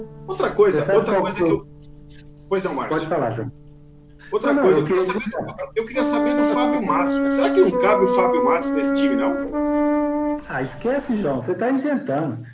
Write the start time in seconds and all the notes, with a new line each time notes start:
0.00 D3
5.93 D4
6.85 C#4
7.69 B3
8.57 C#4
9.51 D4